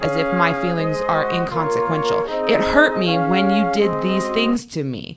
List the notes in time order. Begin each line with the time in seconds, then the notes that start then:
0.00 C#4 G#4 C#5 F5
0.74 G#3 C5 D#5
1.14 F#4
1.49 A#3 F4 A#4 C#5
2.26 C4 D#4 G#4 D#5
3.05 C#4 F5
3.79 G#3 C4 D#5
4.17 F#4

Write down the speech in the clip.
as if my feelings are inconsequential. It hurt me when you did these things to me.